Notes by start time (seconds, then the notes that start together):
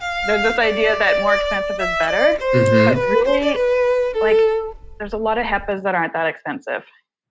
0.00 F5
0.61 D5
1.79 E5
2.07 D5
2.40 C5
2.95 B4
3.25 C5
3.42 D5
3.55 B4
4.13 A4